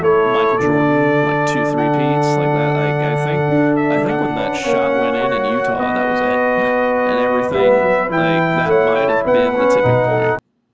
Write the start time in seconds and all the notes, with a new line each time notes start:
0.00 A3 E4 A4 C#5
0.58 D3 D4 D5
1.77 F#5
3.49 D4
3.76 E5
4.08 F#5
4.35 C#4 B4
4.62 A#3 C#4 C#5
5.21 F#4
5.76 B3 B4 D#5
7.53 G3 B3 E5
7.82 F#3
8.09 E3 E4 G5
8.65 A3 C#5 F#5
8.95 G5
9.08 A5
9.25 B3 B4 F#5
9.56 C#4
9.82 B2 D#4
10.08 A4